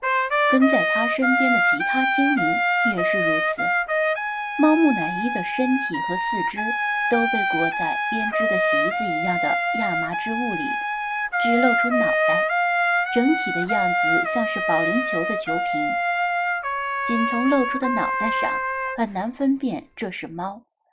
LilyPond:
\new Staff \with { instrumentName = "trumpet" } { \time 4/4 \tempo 4 = 101 c''8 d''8 dis''4 f''4 g''4 | f''4 dis''4 f''8 dis''8 gis''4~ | gis''2 ais''4 gis''4 | g''4 gis''4 dis''4 f''4~ |
f''4 gis''2 f''4 | dis''4 f''4 fis''4 f''4 | dis''2 f''2 | cis''2 c''2 | }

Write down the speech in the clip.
跟在他身边的其他精灵也是如此。猫木乃伊的身体和四肢都被裹在编织的席子一样的亚麻织物里，只露出脑袋，整体的样子像是保龄球的球瓶。仅从露出的脑袋上，很难分辨这是猫，